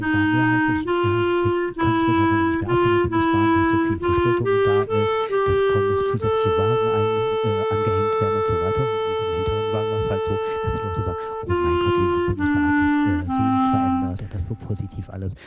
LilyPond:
\new Staff \with { instrumentName = "clarinet" } { \time 4/4 \tempo 4 = 136 dis'2 f'2 | e'2 f'4 e'4~ | e'4 f'4 g'4 a'4 | g'2 a'2~ |
a'1~ | a'1~ | a'2 f'2 | d'2 c'2 | }